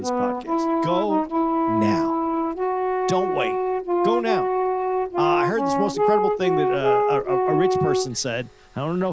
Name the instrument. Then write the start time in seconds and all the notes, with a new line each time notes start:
saxophone
0.00 B3
0.43 E4
1.05 D#4
1.27 E4
2.54 F#4
3.82 F4
4.22 F#4
5.09 F4
5.52 C#4
5.94 G#4
6.36 F#4
6.79 G#4
7.23 F#4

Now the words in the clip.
this podcast, go now. Don't wait. Go now. Uh, I heard this most incredible thing that uh, a, a- rich person said. I don't know